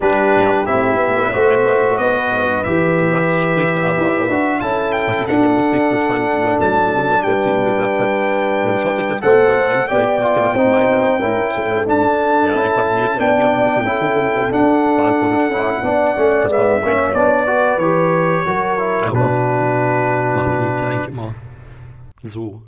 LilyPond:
<<
  \new Staff \with { instrumentName = "trumpet" } { \time 4/4 \tempo 4 = 91 b'4 e''2 dis''4 | e''2. a''8 g''8 | fis''2 a''4 g''4~ | g''2 fis''4 g''4~ |
g''2 a''2 | g''2 fis''2~ | fis''4 e''4 d''4 cis''4~ | cis''4 b'2. | }
  \new Staff \with { instrumentName = "horn" } { \time 4/4 g'2 c''4 b'4~ | b'2. a'4~ | a'2. b'4~ | b'2 c''4 d''4 |
c''4 ais'8 a'2~ a'8 | d''4 a'2. | d''4. cis''4 b'4. | ais'4 fis'2. | }
  \new Staff \with { instrumentName = "trombone" } { \time 4/4 d'4 e'4 fis'2 | g'2~ g'8 fis'8 e'4 | d'1~ | d'2 a'4 g'8 f'8 |
dis'4 e'4 d'4 e'4 | d'4 e'4 d'4. e'8 | d'8 cis'8 b8 cis'8 d'8 fis'8 g'4 | fis'8 e'8 d'2. | }
  \new Staff \with { instrumentName = "tuba" } { \time 4/4 g4 c'8 b8 a4 b4 | e2 e'8 d'8 cis'4 | d'2 fis4 g4~ | g2 a4 b4 |
c'4 cis'4 d'4 cis'4 | b4 cis'4 d'4. cis'8 | b8 a8 gis8 ais8 b4 e4 | fis4 b,2. | }
>>